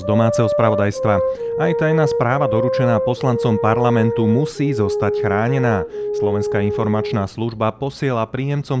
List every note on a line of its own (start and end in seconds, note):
0.00 0.91 D5
0.92 1.37 C5
1.37 2.27 A#4
2.29 3.17 C5
3.17 4.54 A#4
4.55 5.44 G#4
5.44 5.89 A#4
5.89 7.26 G#4